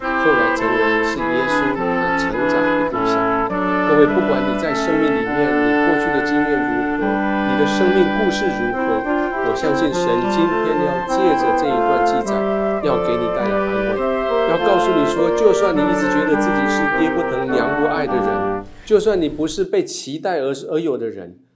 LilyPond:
<<
  \new Staff \with { instrumentName = "flute" } { \time 4/4 \tempo 4 = 103 c''2 b'4 a'4 | b'4 a'4 d''4 e''4~ | e''4 fis''2. | g''1~ |
g''4 a''2 g''4 | f''4 e''4 d''2 | e''4 f''8 e''8 d''4. c''8 | ais'8 a'8 ais'4 a'4 g'4 | }
  \new Staff \with { instrumentName = "oboe" } { \time 4/4 g'4 a'4 gis'4 a'4 | gis'4 e'4 a'4 b'4 | a'1 | b'2. c''4~ |
c''1~ | c''2. b'4 | c''2~ c''8 ais'8 a'4 | g'2 fis'4 d'4 | }
  \new Staff \with { instrumentName = "clarinet" } { \time 4/4 e'2~ e'8 d'8 c'8 cis'8 | d'4 cis'4 d'2 | cis'4 d'2.~ | d'2. e'8 f'8 |
g'8 e'8 f'2 e'4 | f'4 g'4 a'4 g'4~ | g'4 f'4. g'8 d'4~ | d'4 dis'8 c'8 a8 ais16 c'16 ais4 | }
  \new Staff \with { instrumentName = "bassoon" } { \time 4/4 c'8 b8 a4 e4 f4 | e4 a,4 fis4 g4 | a4 d2. | g2. c'8 d'8 |
e'8 c'8 f8 g8 a8 f8 c'8 b8 | a4 g4 f4 g4 | c'8 ais8 a4 ais4 fis4 | g4 c4 d4 g,4 | }
>>